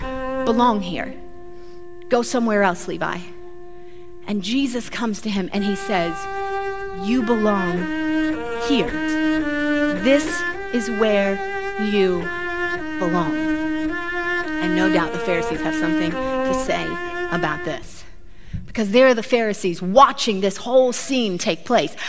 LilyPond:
\new Staff \with { instrumentName = "cello" } { \time 4/4 \tempo 4 = 108 c'2 f'2~ | f'1~ | f'2 g'2~ | g'4 f'4 dis'4 ais4 |
dis'4 d'4 dis'8 f'8 g'4~ | g'2 f'4 dis'4~ | dis'4 f'4 dis'4 ais4 | dis'4 c'4 f'2 | }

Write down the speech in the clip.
belong here. Go somewhere else, Levi. And Jesus comes to him and he says, You belong here. This is where you belong. And no doubt the Pharisees have something to say about this. Because they're the Pharisees watching this whole scene take place.